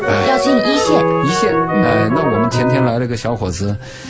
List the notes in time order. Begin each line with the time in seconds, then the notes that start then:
0.00 A#3 F#4 C#5 F#5
0.23 E5
0.42 B3 D#5
0.63 G#4 B4
0.75 A4
0.84 E3 G#4 C#5
1.25 F#3 F#4 A#4
1.48 E3
1.67 D#3 B4 D#5
1.89 E3
2.08 F#3 E4 A#4 C#5
2.22 D#4
2.33 E4
2.50 B2 D#4 F#4 B4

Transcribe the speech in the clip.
要进一线，一线，哎，那我们前天来了个小伙子。